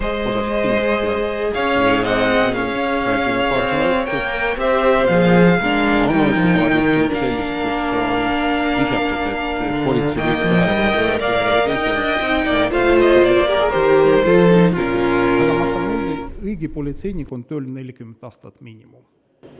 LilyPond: <<
  \new Staff \with { instrumentName = "violin" } { \time 4/4 \tempo 4 = 118 dis''2. f''4 | fis''4 f''2. | g''4 e''4 f''2 | g''2 f''2~ |
f''1 | g''2 f''4 g''4~ | g''4 f''8 dis''8 d''4 c''4~ | c''4 ais'2. | }
  \new Staff \with { instrumentName = "violin" } { \time 4/4 c''2. cis''4 | dis''4 cis''2.~ | cis''4 c''2 ais'4~ | ais'1~ |
ais'1 | dis''2 d''4 dis''4~ | dis''8 d''8 c''4. ais'4. | a'4 f'2. | }
  \new Staff \with { instrumentName = "viola" } { \time 4/4 gis'1~ | gis'1 | ais'4 g'4 gis'4 d'4 | dis'2 d'2~ |
d'1 | ais4 ais'2. | dis'4 f'4. g'16 gis'16 g'4 | f'8 dis'8 cis'2. | }
  \new Staff \with { instrumentName = "cello" } { \time 4/4 gis2. cis'4 | c'4 cis'2 c'4 | ais4 c'4 f4 gis4 | g8 f8 dis4 ais2~ |
ais2. d4 | dis8 f8 g8 a8 ais4 dis'8 d'8 | c'8 ais8 a4 ais4 dis4 | f4 ais,2. | }
>>